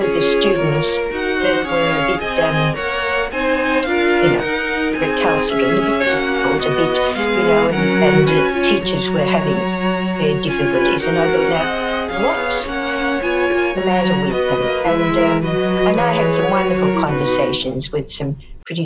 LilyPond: <<
  \new Staff \with { instrumentName = "violin" } { \time 4/4 \tempo 4 = 109 cis''2 fis''4 f''4 | gis''4 fis''4 gis''4 f''4 | fis''4 gis''4 e''4 fis''4 | dis''4 f''4 fis''4 gis''4 |
ais''2. gis''4 | fis''2 f''4 fis''4 | gis''4 ais''4 dis''4 e''4 | dis''4 cis''2 b'4 | }
  \new Staff \with { instrumentName = "violin" } { \time 4/4 gis'4 ais'4. c''8 cis''4 | dis''4 cis''4 c''4 ais'4~ | ais'4 gis'2 fis'4~ | fis'4 gis'4 ais'4 b'8 cis''8~ |
cis''2.~ cis''8 b'8 | ais'4 dis''4 cis''2~ | cis''2 b'4. ais'8 | b'2~ b'8 ais'8 fis'4 | }
  \new Staff \with { instrumentName = "viola" } { \time 4/4 f'2 fis'4 gis'4~ | gis'4 ais'4 dis'4 f'4 | dis'2 cis'2 | b2 cis'8 fis'4 f'8 |
fis'2. f'4 | fis'4 gis'2 cis'4 | f'4 fis'2 e'4 | fis'4 gis'4 fis'8. e'16 dis'4 | }
  \new Staff \with { instrumentName = "cello" } { \time 4/4 cis'4 ais4 dis'4 cis'4 | c'4 ais4 c'4 d'4 | dis'4 c'4 cis'4 ais4 | b4 gis4 fis4 cis'4 |
fis2. cis'4 | dis'8 cis'8 c'4 cis'8 b8 ais4 | b8 ais8 fis4 b8 ais8 gis4 | fis4 e4 fis4 b,4 | }
>>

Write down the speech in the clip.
of the students that were a bit, um, you know, recalcitrant, a bit difficult, a bit, you know, and and uh, teachers were having uh, difficulties. And I thought, now, what's the matter with them? And um, and I had some wonderful conversations with some pretty